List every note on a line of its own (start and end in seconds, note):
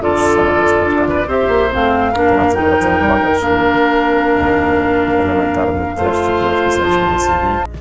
0.00 0.84 D3
0.00 1.27 F4
0.00 1.08 A4
0.00 1.29 D5
0.84 1.26 D4
1.08 1.27 B4
1.27 1.48 C4
1.27 1.69 G4
1.27 2.12 C5
1.27 1.72 E5
1.48 1.69 A#3
1.70 2.15 A3
1.70 2.13 C4
1.70 2.53 F5
2.12 2.58 A#3
2.12 2.53 D4
2.12 5.95 A#4
2.53 2.79 D#3
2.53 3.38 D#4
2.53 3.39 G5
2.79 2.99 F3
2.99 3.20 G3
3.20 3.40 D#3
3.40 5.95 A#3
3.40 5.97 D4
3.40 6.81 F5
5.95 6.79 A3
5.95 7.66 F4
5.95 7.66 C5
6.79 7.22 F3
6.79 7.66 A5
7.25 7.66 F4